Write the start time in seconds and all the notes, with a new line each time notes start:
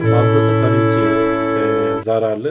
0.00 A2 C#4 E4 A4
1.01 A3